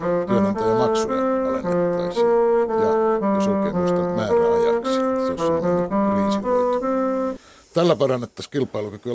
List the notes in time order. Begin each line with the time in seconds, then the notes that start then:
0.00 F3
0.26 G3
0.54 A3
1.07 C4
1.63 F3
2.14 A#3
2.67 A3
3.20 G3
3.72 F3
4.28 A#3
4.82 C4
5.37 E3
5.60 F3
5.89 G3
6.42 B3
6.80 C4